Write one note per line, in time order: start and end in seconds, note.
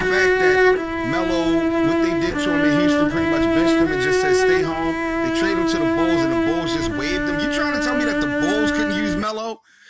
0.00 0.75 F#4
0.76 2.30 E4
2.33 3.10 D4
3.10 3.85 E4
3.85 4.61 F#4
4.61 6.90 E4
6.90 9.21 D4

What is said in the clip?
fact that Melo, what they did to him in Houston, pretty much benched him and just said, stay home. They trade him to the Bulls and the Bulls just waived him. You trying to tell me that the Bulls couldn't use Melo?